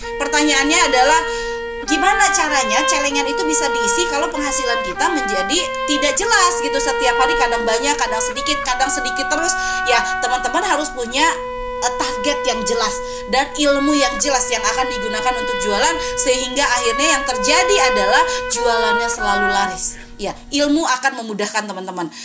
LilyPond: \new Staff \with { instrumentName = "oboe" } { \time 4/4 \tempo 4 = 97 ais'2. g'4 | c''4 ais'2 c''4 | g'4 c''4 ais'2~ | ais'4 b'8 cis''8 fis'2~ |
fis'2 b'2~ | b'2 cis''4 b'4~ | b'2. cis''4 | b'2 ais'4 fis'4 | }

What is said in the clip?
pertanyaannya adalah gimana caranya celengan itu bisa diisi kalau penghasilan kita menjadi tidak jelas gitu setiap hari kadang banyak kadang sedikit kadang sedikit terus ya teman-teman harus punya uh, target yang jelas dan ilmu yang jelas yang akan digunakan untuk jualan sehingga akhirnya yang terjadi adalah jualannya selalu laris. Ya, ilmu akan memudahkan teman-teman.